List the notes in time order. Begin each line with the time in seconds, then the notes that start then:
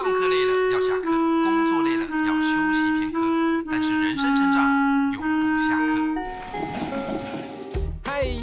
0.00 F#4
1.02 E4
2.07 D#4
3.11 E4
3.63 D#4
4.13 C#4
5.18 D#4